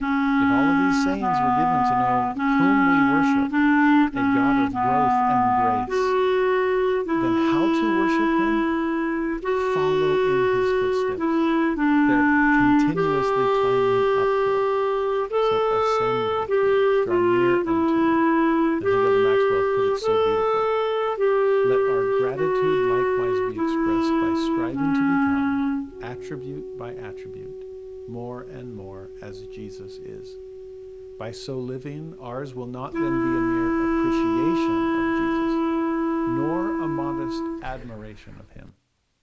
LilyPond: \new Staff \with { instrumentName = "clarinet" } { \time 4/4 \tempo 4 = 51 cis'4 b4 cis'4 d'8 cis'8 | b4 fis'4 e'2 | fis'4. e'8 d'4 g'4~ | g'4 a'4 g'8 f'8 e'4 |
g'4 a'4 g'4 fis'4 | e'4 cis'4 fis'2~ | fis'1 | e'1 | }